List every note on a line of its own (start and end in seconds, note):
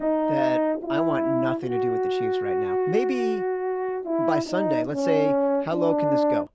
0.00 0.80 D#4
0.81 1.62 E4
1.62 4.04 F#4
4.04 4.45 E4
4.46 4.86 D#4
4.86 5.68 C#4
5.71 6.47 D4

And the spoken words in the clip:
that I want nothing to do with the Chiefs right now. Maybe by Sunday, let's say, how low can this go?